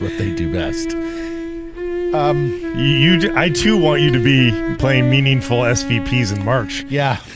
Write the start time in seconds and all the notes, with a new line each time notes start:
0.00 E4
1.75 F4
2.61 E4
3.48 F4
4.35 E4
4.78 D4
5.20 C#4